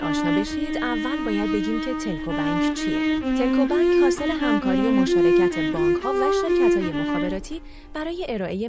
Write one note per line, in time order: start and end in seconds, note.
0.00 0.46 D4
0.46 2.29 D#4
2.29 2.75 D4
2.75 3.21 D#4
3.21 3.67 C4
3.69 4.15 F4
4.18 4.39 D#4
4.39 4.61 D4
4.61 5.06 C4
5.06 5.51 F4
5.51 5.74 D#4
5.76 5.99 F4
6.02 6.46 G4
6.46 6.81 F4
6.81 6.91 D#4
6.91 7.37 D4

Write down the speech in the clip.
آشنا بشید، اول باید بگیم که تلکو بانک چیه. تلکو بانک حاصل همکاری و مشارکت بانک ها و شرکت های مخابراتی برای ارائه